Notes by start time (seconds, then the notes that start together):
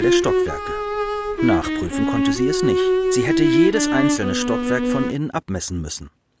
0.00 F4
0.22 F#4
0.47 G#4
1.38 E4
1.62 D#4
1.90 C#4
2.35 F#4
3.26 E4
3.72 D4
4.21 B3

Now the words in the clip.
der Stockwerke. Nachprüfen konnte sie es nicht. Sie hätte jedes einzelne Stockwerk von innen abmessen müssen.